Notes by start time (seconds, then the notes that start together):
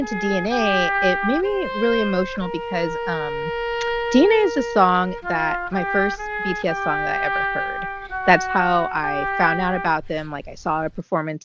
0.00 G#4
0.50 G4
1.43 C5
2.40 A#4
5.22 F4
5.71 G4
6.17 G#4
6.66 G4
8.09 F#4
9.00 G4